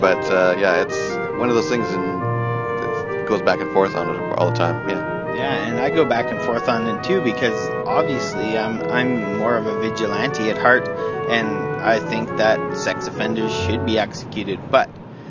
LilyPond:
<<
  \new Staff \with { instrumentName = "trumpet" } { \time 4/4 \tempo 4 = 137 c''4. d''8 dis''8 f''8 c''4~ | c''4 d''2. | c''2 ais'2 | dis''4 e''4 dis''4 cis''4 |
dis''2 e''4 fis''4 | e''2 cis''4. d''8 | e''8 d''8 cis''4 b'2 | cis''4 a'4 gis'8 fis'4. | }
  \new Staff \with { instrumentName = "horn" } { \time 4/4 g'4 gis'4 ais'2 | a'4 ais'2.~ | ais'4 a'4 f'4 g'8 gis'8 | ais'4 gis'4 fis'8 gis'8 ais'4 |
b'2. a'4 | gis'4 b'4 a'2 | b'4. a'4. gis'8 fis'8 | gis'4. fis'8 f'4 cis'4 | }
  \new Staff \with { instrumentName = "trombone" } { \time 4/4 dis'4. f'8 g'2 | f'2. g'4~ | g'4 f'8 dis'8 d'4 dis'4~ | dis'8 cis'8 b8 cis'8 dis'8 e'8 fis'4~ |
fis'2 b8 cis'8 dis'4 | b4 e'2 fis'4 | e'4. fis'16 g'16 fis'4 e'8 d'8 | cis'2 b8 a4. | }
  \new Staff \with { instrumentName = "tuba" } { \time 4/4 c'8 ais8 gis4 g8 f8 dis4 | f4 ais,4 ais8 a8 g8 f8 | dis4 f4 ais,4 dis8 f8 | g8 dis8 gis8 ais8 b4 fis4 |
b4 a4 gis4 fis4 | e4 gis4 a4 gis8 fis8 | gis4 a4 d4 e4 | f4 fis4 cis4 fis,4 | }
>>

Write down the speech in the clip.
But uh, yeah, it's one of those things, and it goes back and forth on it all the time. Yeah. Yeah, and I go back and forth on it too because obviously I'm I'm more of a vigilante at heart, and I think that sex offenders should be executed. But